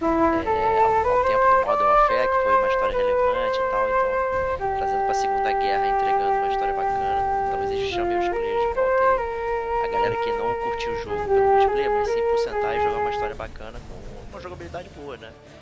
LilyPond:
\new Staff \with { instrumentName = "flute" } { \time 4/4 \tempo 4 = 144 e'4 a'4. b'8 c''4 | d''4 c''2 b'4 | c''2. g'4~ | g'1~ |
g'2. f'4 | ais'4 c''4 ais'2~ | ais'2~ ais'8 gis'8 g'4 | gis'4 ais'4 gis'2 | }